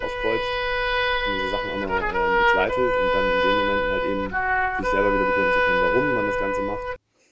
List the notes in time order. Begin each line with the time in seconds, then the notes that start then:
0.00 B4
1.88 A#4
2.00 G#4
2.13 A#4
2.68 B4
4.31 F#4
4.83 B4